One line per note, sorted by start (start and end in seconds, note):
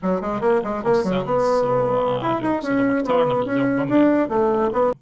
0.02 0.21 F#3
0.21 0.40 G#3
0.40 0.61 A#3
0.63 0.83 G#3
0.83 1.03 A#3
1.03 1.24 F#3
1.25 2.19 B3
2.21 2.41 E4
2.41 2.62 D#4
2.62 3.04 C#4
3.04 3.45 B3
3.45 3.87 C#4
3.88 4.29 D4
4.29 4.71 A3
4.72 4.93 B3